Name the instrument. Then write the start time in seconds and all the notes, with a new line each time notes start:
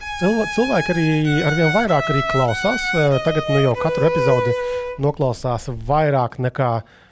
violin
0.00 G#5
1.24 F#5
1.88 E5
2.47 F#5
3.11 D#5
3.74 B4